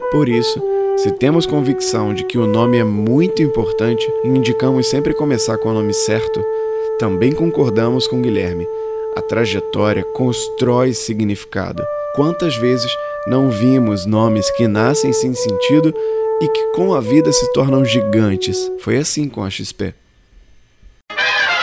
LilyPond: \new Staff \with { instrumentName = "horn" } { \time 4/4 \tempo 4 = 102 b'8 a'8 g'4 fis'2 | b'4 a'2.~ | a'1~ | a'1~ |
a'1 | d''1 | cis''4 a'4 b'4 a'4~ | a'4 b'4 cis''4 fis'4 | }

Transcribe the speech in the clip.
Por isso, se temos convicção de que o nome é muito importante e indicamos sempre começar com o nome certo, também concordamos com Guilherme. A trajetória constrói significado. Quantas vezes não vimos nomes que nascem sem sentido e que com a vida se tornam gigantes? Foi assim com a XP.